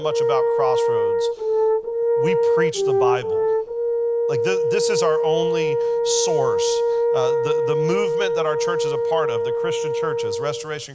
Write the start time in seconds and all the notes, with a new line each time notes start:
0.00 A#4
1.37 A4
1.83 A#4
2.74 G4
3.20 A4
3.67 A#4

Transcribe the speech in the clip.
much about Crossroads, we preach the Bible. Like, th- this is our only source. Uh, the, the movement that our church is a part of, the Christian churches, Restoration